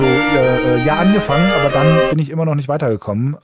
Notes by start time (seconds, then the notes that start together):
0.00 A#3 D4 A#4 F5
0.40 D#4 G5
0.85 G3 D#5
1.10 G#3
1.27 A#3 A#4 D5 F5
1.47 G#4
1.69 C4 G4 C5 D#5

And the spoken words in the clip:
wo du äh, ja angefangen, aber dann bin ich immer noch nicht weitergekommen.